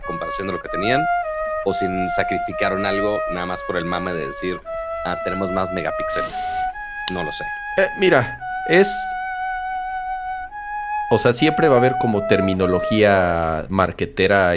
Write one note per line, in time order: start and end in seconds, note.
0.02 0.65 C#5
0.65 0.83 D#5
0.83 1.23 F5
1.23 1.65 D#5
1.67 2.50 F5
2.50 3.34 D#5
3.34 4.60 C#5
4.64 5.86 E5
5.86 6.27 D#5
6.29 6.71 F#5
6.72 8.38 G#5
8.38 10.48 F#5
10.48 11.32 G#5
11.36 12.13 F#5
12.13 12.55 E5
12.57 12.98 D#5
12.98 13.40 C#5